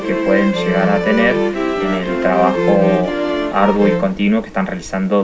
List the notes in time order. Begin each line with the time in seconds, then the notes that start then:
0.00 A3 E4 C5
0.26 G3
0.52 F3 A4 D5
1.01 G3 G4 B4
1.28 F4 A4
1.53 C4 E4 G4 E5
1.76 A#3 D4
2.01 A3 C4 F4 C5
2.29 G3 G4
2.53 F3 F4 A4
2.79 D#4 G4
3.03 A#3 D4 F4 D5
3.29 A3
3.53 G3 G4 A#4
3.78 F3 D#4 A4 C5